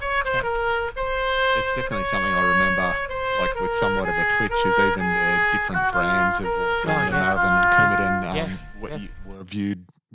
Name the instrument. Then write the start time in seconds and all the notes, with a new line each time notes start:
oboe
0.00 C#5
0.24 C5
0.42 A#4
0.96 C5
1.90 C#5
3.09 C5
3.55 A#4
4.03 G#4
4.49 A#4
4.99 G#4
5.73 F#4
5.92 F4
6.43 A#4
6.87 G#4
7.11 F#4
7.35 F4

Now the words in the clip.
check. It's definitely something I remember, like with somewhat of a twitch, is even the different brands of warfarin, Oh, the yes. Marevan and Coumadin, um, Yes. were, Yes. were viewed